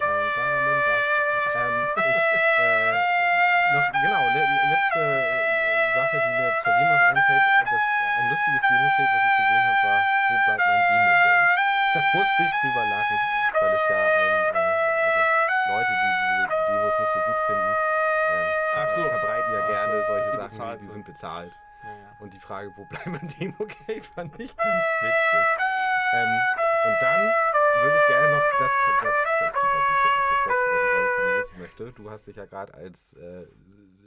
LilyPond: \new Staff \with { instrumentName = "trumpet" } { \time 4/4 \tempo 4 = 61 d''2 e''4 f''4 | g''4 e''4.~ e''16 f''8 g''8 gis''16~ | gis''8. g''2 f''4 g''16~ | g''8. gis''4 dis''4 e''4 fis''16~ |
fis''8. dis''2.~ dis''16~ | dis''8. gis''2.~ gis''16~ | gis''4 e''4 fis''4 e''4 | d''4 cis''8 d''16 e''16 cis''4 b'4 | }